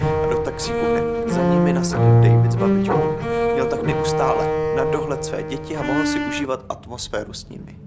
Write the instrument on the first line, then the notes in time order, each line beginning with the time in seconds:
double bass
0.00 D#3
0.65 A#3
1.29 F3
1.94 A#2
2.57 G3
2.94 D#3
3.21 A#3
3.85 D#3
5.80 D4